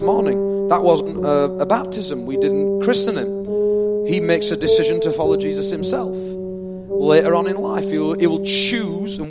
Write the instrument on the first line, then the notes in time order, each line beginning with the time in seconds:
tuba
0.00 G3
1.15 F#3
2.31 G3
3.45 G#3
4.63 A3
5.22 G3
5.77 F#3
6.88 G3